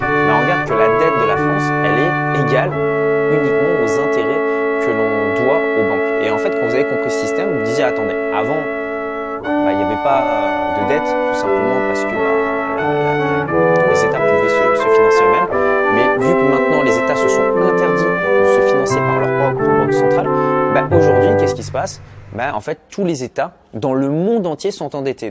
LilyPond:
<<
  \new Staff \with { instrumentName = "trumpet" } { \time 4/4 \tempo 4 = 89 d''4 cis''4 d''2 | e''1~ | e''1~ | e''2 fis''2~ |
fis''4 e''2 fis''4 | d''4 e''4 c''4 d''4 | e''2 d''2 | c''8 b'8 a'8 g'8 a'4 g'4 | }
  \new Staff \with { instrumentName = "horn" } { \time 4/4 a'1~ | a'1~ | a'1~ | a'1 |
b'2 a'2 | gis'8 a'8 b'4 a'4 g'4~ | g'4 a'2 g'4~ | g'2 fis'4 d'4 | }
  \new Staff \with { instrumentName = "trombone" } { \time 4/4 fis'4 e'4 fis'2 | cis'1~ | cis'1~ | cis'2 d'2~ |
d'2 cis'4 d'8 cis'8 | b4 e'4. f'8 e'8 d'8 | c'2. b4 | e'4 a8 b8 c'4 b4 | }
  \new Staff \with { instrumentName = "tuba" } { \time 4/4 d4 a4 d2 | a1~ | a1~ | a2 d'4 cis'4 |
b4 g4 a4 d4 | e8 fis8 gis4 a4 b4 | c'8 b8 a8 g8 f4 g4 | c4 d2 g,4 | }
>>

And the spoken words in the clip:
bah, on regarde que la dette de la France, elle est égale uniquement aux intérêts que l'on doit aux banques. Et en fait, quand vous avez compris ce système, vous disiez, attendez, avant, bah, il n'y avait pas euh, de dette, tout simplement parce que bah, la, la, les États pouvaient se, se financer eux-mêmes. Mais vu que maintenant les États se sont interdits de se financer par leur propre banque centrale, bah, aujourd'hui, qu'est-ce qui se passe? Bah, En fait, tous les États dans le monde entier sont endettés.